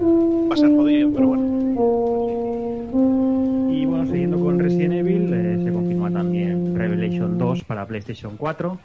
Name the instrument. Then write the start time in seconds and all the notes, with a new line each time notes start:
tuba
0.00 E4
0.53 D4
1.17 C4
1.75 A#3
2.92 C4
4.10 F3